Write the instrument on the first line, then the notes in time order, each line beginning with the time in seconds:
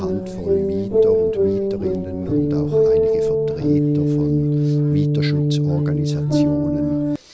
tuba
0.00 F#3
0.45 G3
0.92 A3
1.35 G3
1.82 F#3
2.28 D3
2.70 A3
3.60 D3
6.30 D4